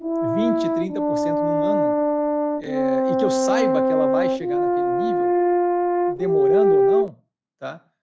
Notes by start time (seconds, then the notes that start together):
0.00 E4
0.88 D4
2.64 C4
4.39 F4
6.18 G4